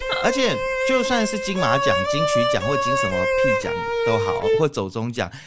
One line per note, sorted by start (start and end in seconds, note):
0.00 1.54 C5
1.55 2.05 C#5
2.05 2.57 D5
2.60 3.10 C#5
3.10 3.62 C5
3.63 4.41 A#4
4.41 4.64 A4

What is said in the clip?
而且就算是金马奖、金曲奖或金什么屁奖都好，或走中奖，